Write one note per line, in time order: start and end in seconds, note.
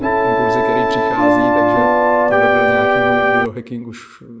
0.00 1.15 C#4
0.00 1.15 E4
0.00 1.17 A4
0.00 2.31 A5
1.15 1.73 D4
1.15 2.30 F4
1.15 3.46 D5
1.74 3.46 B3
2.30 3.45 G4
2.30 3.46 G5